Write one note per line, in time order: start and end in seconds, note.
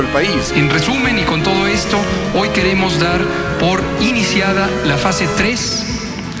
0.00 0.21 C4
0.00 0.21 D#4
0.00 0.24 D#5
0.00 0.47 G#5
0.21 0.44 G#3
0.21 0.44 G#4
0.21 0.47 C5
0.46 0.69 C#4
0.46 0.69 F4
0.46 0.91 G#4
0.46 0.90 F5
0.69 0.92 B3
0.69 0.95 D#4
0.90 1.15 A#3
0.90 1.17 C#4
0.90 1.36 A#4
0.90 1.36 F#5
1.17 1.39 C4
1.17 1.37 D#4
1.37 1.61 C#4
1.37 1.83 F4
1.37 1.61 G#4
1.37 1.84 F5
1.61 1.83 A#3
1.61 2.30 C#5
1.83 2.29 F#3
1.83 2.31 A#4
1.83 2.76 D#5
2.30 2.75 G#3
2.30 2.53 G#4
2.30 2.75 C5
2.53 2.76 F#4
2.75 3.21 C#3
2.75 3.46 F4
2.75 3.66 G#4
2.75 4.59 C#5
3.21 3.44 C#4
3.46 3.67 B3
3.46 3.68 D#4
3.67 4.13 A#3
3.67 4.14 C#4
3.67 3.90 F#4
3.90 4.13 G#4
4.13 4.59 F#3
4.13 5.02 F#4
4.13 4.59 A#4
4.59 4.82 B3
4.59 5.50 B4
4.59 5.05 D#5
4.84 5.07 A#3
5.02 5.50 G#3
5.02 5.48 G#4
5.02 5.50 E5